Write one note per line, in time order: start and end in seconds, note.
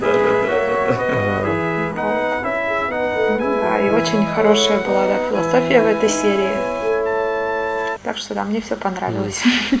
0.00 0.48 G#3
0.00 0.47 G#4
0.00 0.48 B4
0.00 0.98 E5
0.47 0.97 A#3
0.47 1.43 F#4
0.47 0.95 C#5
0.95 1.42 B3
0.95 2.64 B4
0.95 1.44 D#5
1.42 1.91 E3
1.42 1.92 G#4
1.42 1.92 E5
1.93 2.41 B3
1.93 2.42 D#4
1.93 2.44 F#5
2.42 2.88 C#4
2.42 2.90 E4
2.42 2.91 E5
2.67 2.91 G#4
2.88 3.12 B3
2.88 3.39 D#4
2.88 4.11 B4
2.88 3.39 F#5
3.14 3.38 A3
3.38 3.62 G#3
3.38 4.84 E4
3.38 4.34 G#5
3.62 3.86 F#3
3.87 4.35 E3
4.11 4.23 C#5
4.24 4.36 D#5
4.34 4.84 A3
4.34 4.83 C#5
4.34 5.30 F#5
4.83 5.33 B3
4.83 5.33 D#4
4.83 6.28 B4
5.33 5.78 E3
5.33 7.96 E4
5.33 7.02 G#5
5.78 6.02 E4
6.05 6.29 D#4
6.29 6.53 C#4
6.29 7.96 C#5
6.55 6.79 B3
6.80 7.96 A3
7.05 7.96 A5